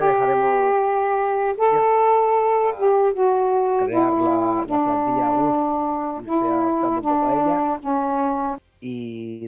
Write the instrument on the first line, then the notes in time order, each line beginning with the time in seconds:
saxophone
0.00 G4
1.57 A4
2.76 G4
3.13 F#4
3.89 E4
4.65 D4
6.23 E4
7.00 D4
7.79 C#4